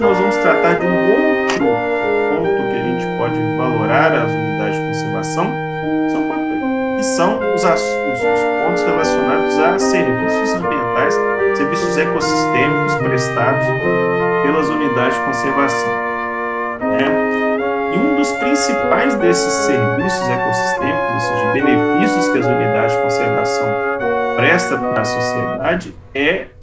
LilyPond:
<<
  \new Staff \with { instrumentName = "trumpet" } { \time 4/4 \tempo 4 = 75 f''4 dis''4 f''4 g''4~ | g''1~ | g''4~ g''16 f''2 g''8.~ | g''16 dis''4 d''2 f''8.~ |
f''16 dis''2 d''4.~ d''16~ | d''4 dis''4 f''2 | fis''4 a''16 ais''16 a''8 gis''4 fis''4 | f''2 fis''4 dis''4 | }
  \new Staff \with { instrumentName = "horn" } { \time 4/4 ais'8 gis'8 g'4 ais'2~ | ais'1~ | ais'16 c''2 ais'8 gis'8 g'8.~ | g'8. a'8 ais'2~ ais'8.~ |
ais'8. a'16 g'16 a'4 ais'4.~ ais'16~ | ais'4 gis'2 cis''4~ | cis''2~ cis''8 b'8 a'8 b'8 | cis''2. b'4 | }
  \new Staff \with { instrumentName = "trombone" } { \time 4/4 d'4 dis'4 d'4 dis'4~ | dis'1~ | dis'2~ dis'16 d'4.~ d'16~ | d'16 dis'4 f'4 g'4 f'8.~ |
f'16 g'8 dis'8 c'8 f'2~ f'16~ | f'4 dis'4 cis'4 gis'4 | cis'4 fis'4 f'4 fis'4 | gis'2 fis'2 | }
  \new Staff \with { instrumentName = "tuba" } { \time 4/4 ais4 c'4 ais8 gis8 g8 f8 | dis2.~ dis16 dis'8.~ | dis'16 c'4 gis4 ais4 b8.~ | b16 c'4 ais8 gis8 g8 f8 dis8 d16~ |
d16 c4 f4 ais4.~ ais16~ | ais4 c'4 cis'4. b8 | a8 gis8 fis4 cis'4 d'4 | cis'2 ais4 b4 | }
>>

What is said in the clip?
nós vamos tratar de um outro ponto que a gente pode valorar as unidades de conservação, são, que são os, os, os pontos relacionados a serviços ambientais, serviços ecossistêmicos prestados pelas unidades de conservação. Né? E um dos principais desses serviços ecossistêmicos, ou seja, benefícios que as unidades de conservação prestam para a sociedade, é